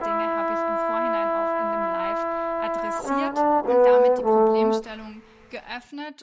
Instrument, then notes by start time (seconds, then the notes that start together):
trombone
0.00 E4
3.03 C#4
3.33 D4
3.65 B3
4.21 A3